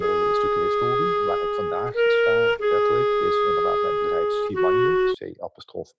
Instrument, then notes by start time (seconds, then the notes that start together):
clarinet
0.00 G#4
1.94 A#4
2.58 G#4
4.52 F#4